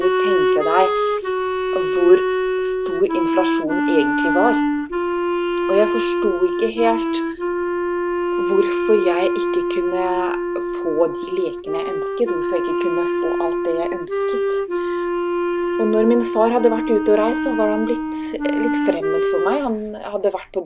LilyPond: \new Staff \with { instrumentName = "clarinet" } { \time 4/4 \tempo 4 = 98 fis'4 gis'4 fis'2~ | fis'4 e'4 d'2 | f'2. e'4 | f'1~ |
f'2. g'4 | f'2. g'4 | f'2. dis'4~ | dis'2 d'4 g'4 | }